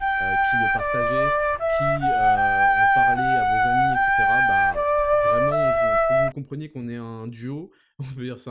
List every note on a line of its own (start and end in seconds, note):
0.00 0.78 G5
0.78 1.57 D5
1.59 1.98 E5
2.00 2.36 F#5
2.36 3.15 G5
3.15 3.94 F#5
3.94 4.73 G5
4.74 5.51 D5
5.51 6.30 E5